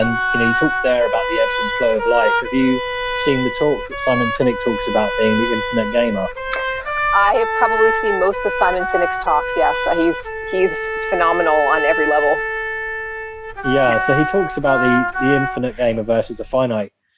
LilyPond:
\new Staff \with { instrumentName = "oboe" } { \time 4/4 \tempo 4 = 123 fis'2 b'2 | ais'4 b'2. | cis''4 b'2.~ | b'4 c''4 d''4 a'4~ |
a'4 b'4 fis'4 b'4~ | b'4 a'2.~ | a'2.~ a'8. g'16 | fis'2 f'4 fis'4 | }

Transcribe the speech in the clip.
And you know, you talked there about the ebbs and flow of life. Have you seen the talk that Simon Sinek talks about being the infinite gamer? I have probably seen most of Simon Sinek's talks. Yes, he's he's phenomenal on every level. Yeah, so he talks about the the infinite gamer versus the finite